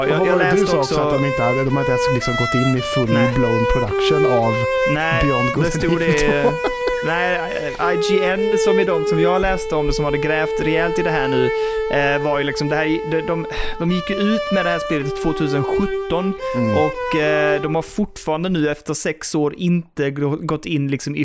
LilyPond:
\new Staff \with { instrumentName = "violin" } { \time 4/4 \tempo 4 = 108 g'2 c''4 b'4 | e''4 d''8 c''8 b'4 g'4 | c''4 cis''4 b'2~ | b'2 gis'4 a'4 |
gis'4 a'2.~ | a'1~ | a'4 d''2 g'4~ | g'4. c''4 b'8 g'4 | }